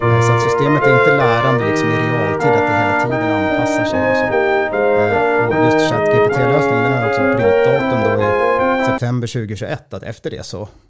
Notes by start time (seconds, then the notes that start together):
0.00 A#2 F4 A#4 D5
0.40 A#3
0.64 D#5
0.80 A3 C5 F5
1.19 A#3 A#4 D5
1.58 D#3 G4 D#5
2.38 A#3 D4 F5
3.08 D#4 G5
3.49 D4
3.90 C4 C5 G#5
4.28 A#3 G4 G5
4.70 G#3 C5 F5
5.08 A#3 D4 A#4
5.49 D#3 D#4 G5
5.90 G#3 G#4 D#5
6.29 C#4 F5
7.01 G#4 C#5
7.17 C4
7.38 A#3 A#4 G5
7.78 C4 E4
7.84 C5
8.01 A#3
8.19 G#3 F4 G#5
8.39 A#3
8.59 C4 G5
8.78 E4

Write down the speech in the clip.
Eh, så att systemet är inte lärande liksom i realtid, att det hela tiden anpassar sig och så. Eh, och just ChatGPT-lösningen, den har också ett brytdatum då i september 2021, att efter det så,